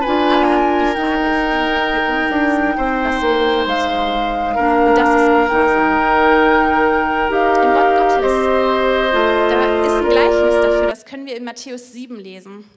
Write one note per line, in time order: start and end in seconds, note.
0.00 0.96 D4
0.00 0.94 F4
0.00 0.45 B4
0.00 0.93 G#5
0.49 2.76 A#4
0.93 4.58 D#4
0.93 2.30 D#4
0.93 3.66 G5
2.30 2.75 D4
2.77 3.21 C4
2.77 4.54 C5
3.21 3.66 A#3
3.66 4.57 G#3
3.66 5.48 F5
4.54 5.49 A#3
4.54 5.49 D4
4.54 8.18 A#4
5.48 7.29 D#3
5.48 7.28 D#4
5.48 7.30 G5
7.28 8.20 D#4
7.28 9.10 G4
7.28 8.20 F5
8.20 9.13 C4
8.20 10.02 C5
8.20 10.02 D#5
9.11 10.04 A3
9.11 10.91 F4
10.02 10.91 A#3
10.02 10.91 A#4
10.02 10.91 D5